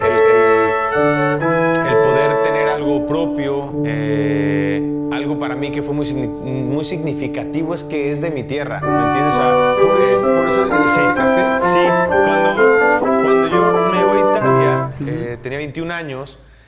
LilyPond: <<
  \new Staff \with { instrumentName = "trumpet" } { \time 4/4 \tempo 4 = 129 e''2 fis''4 gis''4 | a''2 fis''2~ | fis''1~ | fis''1~ |
fis''2. d''4~ | d''2 e''4 f''4 | g''4 a''4 g''4 f''4 | e''4 d''2 c''4 | }
  \new Staff \with { instrumentName = "horn" } { \time 4/4 cis''2 d''8 cis''8 b'4 | cis''2 a'2~ | a'1~ | a'1~ |
a'1 | b'2 c''8 b'8 a'8 b'8 | c''2~ c''8 b'8 a'4 | g'4 a'4 b'4 g'4 | }
  \new Staff \with { instrumentName = "trombone" } { \time 4/4 a'2. e'4~ | e'2 d'2~ | d'1~ | d'1~ |
d'2. fis'4~ | fis'4 g'2 f'4 | e'4 f'8 e'8 d'4 c'8 d'8 | e'8 g'8 f'8 e'8 d'4 e'4 | }
  \new Staff \with { instrumentName = "tuba" } { \time 4/4 a2 d4 e4 | a2 d'2 | d1~ | d1~ |
d2. d'4 | b4 g4 c'4 d'4 | c'4 f4 g4 a8 b8 | c'4 f4 g4 c4 | }
>>